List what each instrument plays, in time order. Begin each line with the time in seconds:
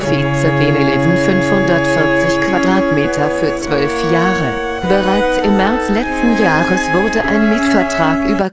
0.00 double bass C#3, viola E4, oboe G#4, violin C#5
2.43 double bass C#4
3.01 double bass B3
3.61 double bass A#3, oboe C#5, violin F#5
4.82 double bass B3, viola D#4, oboe B4
5.41 oboe A4
6.00 double bass C4, oboe G#4, violin G#5
7.22 viola C#4, double bass C#4, violin E5